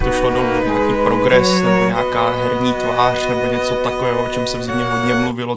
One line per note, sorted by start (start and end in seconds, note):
0.00 0.31 B3
0.00 1.29 D#4
0.00 0.62 F#4
0.00 1.27 B4
0.31 0.64 A#3
0.64 1.28 G#3
0.64 0.96 G#4
0.96 1.61 B4
1.27 1.93 F#3
1.27 5.31 F#4
1.27 1.92 C#5
1.62 1.94 A#4
1.93 4.67 B3
1.93 4.65 B4
1.93 4.67 D#5
4.65 5.31 A#3
4.65 5.30 C#5
4.65 5.31 F#5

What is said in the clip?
to šlo dolů, že nějaký progres nebo nějaká herní tvář nebo něco takového, o čem se v zimě hodně mluvilo,